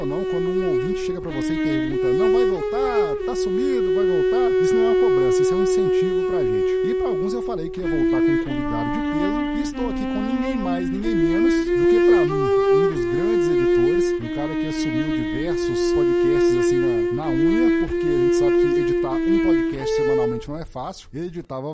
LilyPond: \new Staff \with { instrumentName = "viola" } { \time 4/4 \tempo 4 = 94 fis'2 dis'4 fis'4 | gis'4 fis'2.~ | fis'1~ | fis'16 e'4 d'2 c'8.~ |
c'4~ c'16 e'4 f'4 g'8.~ | g'16 f'2 dis'4.~ dis'16~ | dis'16 f'2~ f'8. e'4 | f'2 e'4 a'4 | }